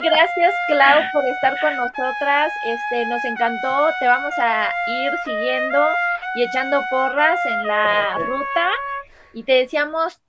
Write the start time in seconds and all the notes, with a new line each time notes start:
0.00 F5
0.97 F#5
1.94 G#5
3.35 F#5
4.30 F5
5.26 D#5
5.70 F5
6.21 F#5
7.16 F5
7.64 D#5
8.11 C#5